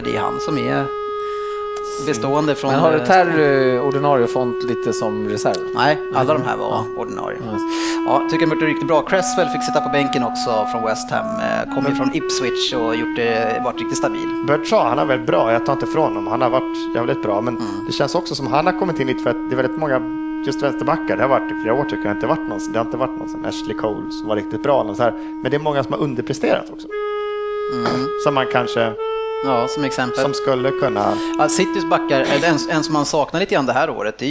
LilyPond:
\new Staff \with { instrumentName = "clarinet" } { \time 4/4 \tempo 4 = 58 gis'2. fis'4~ | fis'2.~ fis'16 e'8.~ | e'8. b2 a8 cis'8 fis'16~ | fis'16 dis'8 b8 e'4 dis'8 e'4~ e'16~ |
e'4.~ e'16 dis'2~ dis'16~ | dis'1~ | dis'2 gis'2 | a'4 gis'8 fis'8 e'2 | }